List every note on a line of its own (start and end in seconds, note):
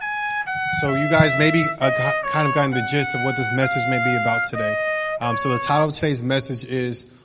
0.00 0.45 G#5
0.46 0.87 F#5
0.87 1.77 E5
1.80 2.22 D#5
2.22 2.68 C#5
2.71 3.60 F#5
3.60 4.51 F5
4.53 5.20 D#5
5.21 5.89 C#5